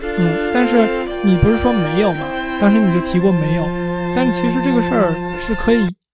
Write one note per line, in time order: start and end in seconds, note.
0.00 0.53 D4
0.00 2.15 F4
0.00 1.06 A4
0.00 1.08 F5
0.53 1.07 C4
1.06 2.15 A#3
1.06 2.13 D5
1.06 3.20 G5
2.15 3.19 C4
2.15 3.22 E4
2.15 5.89 C5
3.19 5.33 F3
3.19 5.87 A5
3.25 5.89 F4
5.35 5.88 F4